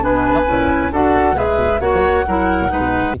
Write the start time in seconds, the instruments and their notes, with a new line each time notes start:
0.00 bassoon B3, clarinet D4, oboe B4, flute G#5
0.46 bassoon C#4, clarinet E4
0.91 bassoon D4, clarinet F#4, oboe A4, flute F#5
1.34 bassoon G#3, clarinet G#4, oboe B4, flute E5
1.79 bassoon A#3, clarinet F#4, oboe C#5, flute F#5
2.27 bassoon F#3, clarinet E4, oboe A#4
2.67 bassoon G#3, clarinet D#4, oboe B4